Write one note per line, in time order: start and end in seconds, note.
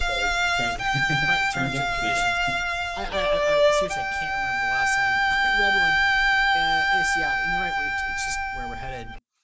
0.00 0.78 F5
0.78 1.53 G5
1.53 3.09 F5
3.12 3.89 D5
3.89 9.15 G5